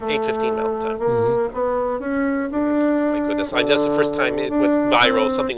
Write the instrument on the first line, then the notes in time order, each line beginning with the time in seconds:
bassoon
0.00 A3
0.98 A#3
1.53 B3
1.99 C#4
2.51 D4
3.51 D3
4.48 D4
5.01 C4